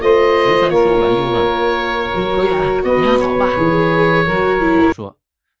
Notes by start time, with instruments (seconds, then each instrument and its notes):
0.00 tuba A3, viola F4, saxophone C5, oboe D#5
0.69 tuba A#3, saxophone A#4, oboe C#5
2.14 tuba F#3, viola F#4
2.83 tuba B3, saxophone B4, oboe D#5
3.19 oboe C#5
3.56 tuba E3, viola G#4
4.25 tuba F#3, viola F#4, saxophone A#4
4.60 viola E4